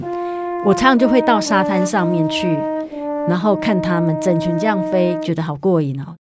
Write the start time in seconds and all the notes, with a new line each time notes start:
0.01 F4
0.97 D#4
1.45 D4
1.91 D#4
2.90 D4
3.38 D#4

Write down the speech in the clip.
嗯、我常常就会到沙滩上面去，然后看他们整群这样飞，觉得好过瘾哦。